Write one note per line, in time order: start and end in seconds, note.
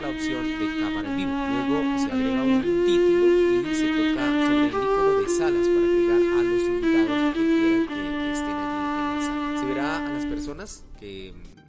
0.00 1.04 D#4
1.04 2.09 C#4
2.09 2.61 C4
2.63 3.64 F4
3.64 4.16 D#4
4.18 4.70 D4
4.71 5.24 G4
5.26 6.83 F4
6.83 7.07 E4
7.07 7.33 D4
7.34 7.87 E4
7.89 10.52 D4